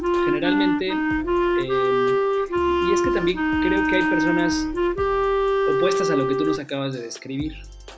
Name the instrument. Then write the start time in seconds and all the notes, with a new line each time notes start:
clarinet
0.00 F4
0.39 D4
0.86 D#4
1.24 F4
1.66 G4
2.49 F4
3.33 D#4
4.73 F4
4.95 G4